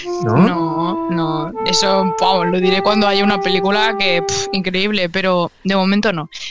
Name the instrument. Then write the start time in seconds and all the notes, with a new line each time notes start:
saxophone
0.00 F4
0.47 E4
1.52 A4
2.57 G4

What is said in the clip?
¿no? No, no. Eso, vamos, lo diré cuando haya una película que, increíble, pero de momento no.